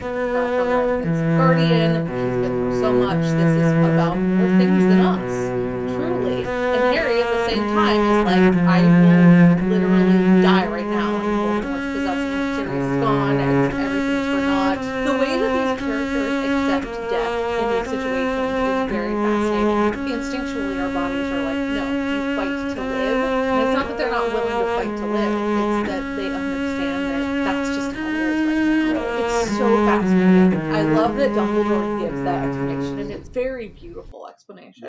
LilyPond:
\new Staff \with { instrumentName = "cello" } { \time 4/4 \tempo 4 = 58 b4 e4 b,4 e4 | fis4 b,4~ b,16 b8 ais8 gis8. | fis16 f4 fis4 gis4 cis'8.~ | cis'16 cis4 cis'4 c'4 cis'8.~ |
cis'16 ais4 c'4 gis4 cis'8.~ | cis'2 c'4 ais4 | gis4 cis'2 dis'4 | ais8 gis8 fis8 dis8 gis4 cis4 | }